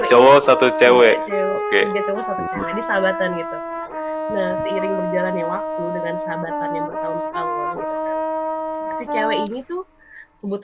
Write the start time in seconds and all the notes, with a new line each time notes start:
0.00 F4
0.45 D#4
1.29 G#4
2.15 F#4
2.60 E4
3.90 D#4
6.47 D4
6.92 D#4
7.33 F4
7.77 D#4
9.06 D4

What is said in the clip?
cewek. cowok satu tiga cewek. cewek. Oke. tiga cowok satu cewek. Ini sahabatan gitu. Nah seiring berjalannya waktu dengan sahabatan yang bertahun-tahun gitu kan. Si cewek ini tuh sebut